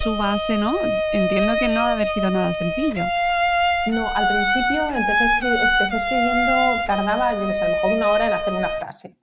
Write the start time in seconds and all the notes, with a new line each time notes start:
0.00 D#5
2.95 F5
3.91 F#5
4.94 G#5
5.41 F#5
5.90 F5
6.89 D#5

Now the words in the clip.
su base, ¿no? Entiendo que no ha de haber sido nada sencillo. No, al principio empecé, empecé escribiendo, tardaba, yo que sé, a lo mejor una hora en hacer una frase,